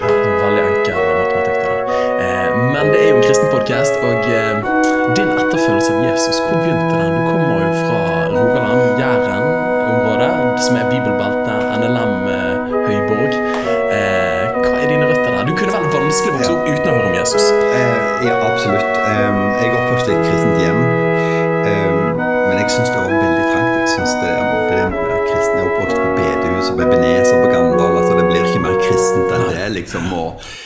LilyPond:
<<
  \new Staff \with { instrumentName = "trumpet" } { \time 4/4 \tempo 4 = 65 e''2 dis''2 | e''4 fis''4 gis''2~ | gis''4 fis''2.~ | fis''4.~ fis''16 dis''4 e''4 dis''16~ |
dis''8. cis''4 dis''4 e''4 fis''16~ | fis''16 e''8 dis''4 e''2~ e''16 | fis''4 gis''4 fis''4 e''4~ | e''4 dis''4 cis''2 | }
  \new Staff \with { instrumentName = "horn" } { \time 4/4 b'4 cis''4. b'8 c''4 | cis''4 b'2.~ | b'1~ | b'2~ b'8. cis''4 b'16~ |
b'8. ais'4 b'2 cis''16~ | cis''8. b'2.~ b'16~ | b'2~ b'8 a'8 gis'4 | fis'2 gis'4 fis'4 | }
  \new Staff \with { instrumentName = "trombone" } { \time 4/4 gis'4 fis'2 gis'4~ | gis'4 fis'4 e'2~ | e'4 dis'2.~ | dis'4.~ dis'16 gis'4 fis'4~ fis'16~ |
fis'2~ fis'8. gis'4 fis'16~ | fis'4.~ fis'16 gis'2~ gis'16 | dis'4 e'4 dis'4 e'4 | cis'4 b2 ais4 | }
  \new Staff \with { instrumentName = "tuba" } { \time 4/4 gis4 ais4 b4 gis4 | cis'4 dis'4 e'4 e4~ | e4 b2.~ | b2~ b8. ais4 b16~ |
b8. fis4 b8 ais8 gis4 ais16~ | ais8. b4 e2~ e16 | b4 e'4 b4 cis'4 | ais4 b4 f4 fis4 | }
>>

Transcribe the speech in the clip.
Veldig enkel matematikk det der. Eh, men det er jo en kristen podkast, og eh, din etterfølgelse av Jesus, hvor begynte den? Du kommer jo fra Rogaland, Jæren-området, som er bibelbeltet, NLM Høyborg. Eh, hva er dine røtter der? Du kunne vel vanskelig vokse opp uten å høre om Jesus. Ja, absolutt. Jeg er oppvokst i et kristent hjem. Em, men jeg syns det var veldig trangt. Jeg synes det, der, det der med å være kristen Jeg er oppvokst på bedehuset på Ebenezer på Gandal. Altså, det blir ikke mer kristent enn det. liksom, og